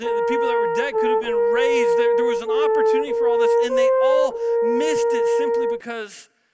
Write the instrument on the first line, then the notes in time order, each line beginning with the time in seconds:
horn
0.01 A#4
0.92 A4
1.23 A#4
2.45 A4
3.07 A#4
3.68 C5
4.31 A#4